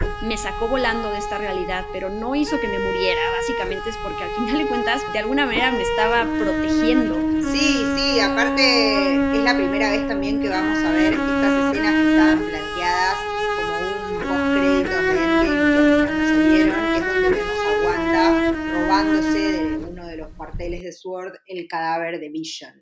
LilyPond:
\new Staff \with { instrumentName = "cello" } { \time 4/4 \tempo 4 = 97 gis'1 | ais'2 gis'2~ | gis'4 ais'4 dis'2 | cis'1~ |
cis'4 dis'4 cis'4 dis'4 | gis'2. cis'4 | fis'8 e'8 d'4 dis'4 e'8 fis'8 | gis'4 e'4 dis'2 | }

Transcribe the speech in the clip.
me sacó volando de esta realidad, pero no hizo que me muriera, básicamente es porque al final de cuentas, de alguna manera me estaba protegiendo. Sí, sí, aparte es la primera vez también que vamos a ver estas escenas que estaban planteadas como un post créditos de Endgame y que al final no salieron, que es donde vemos a Wanda robándose de uno de los cuarteles de Sword el cadáver de Vision,